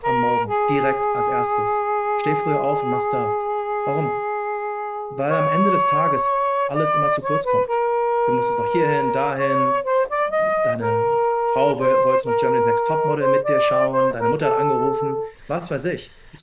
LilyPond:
\new Staff \with { instrumentName = "saxophone" } { \time 4/4 \tempo 4 = 125 ais'4 gis'2.~ | gis'1~ | gis'2. cis''4~ | cis''2 d''4 cis''8 b'8 |
ais'2.~ ais'8 cis''8~ | cis''8 c''8 d''8 dis''4 ais'4.~ | ais'8 c''4 ais'2 c''8 | d''4 c''8 ais'8 a'2 | }